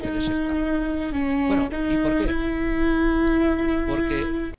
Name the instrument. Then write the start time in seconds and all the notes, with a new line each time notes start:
viola
0.00 D#4
1.12 C#4
1.71 D#4
2.26 E4